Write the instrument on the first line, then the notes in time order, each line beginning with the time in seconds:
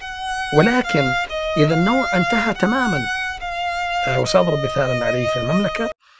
violin
0.00 F#5
0.83 F5
1.29 D#5
1.69 F5
2.55 F#5
3.40 F5
4.24 D#5